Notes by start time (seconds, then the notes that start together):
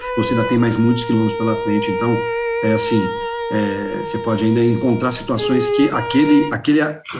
0.00 B4
0.58 A#4
5.37 G#4
5.92 A#4